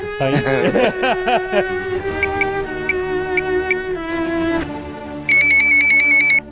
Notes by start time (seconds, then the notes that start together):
0.00 G#4
0.67 F#4
1.99 G4
2.64 F#4
3.95 E4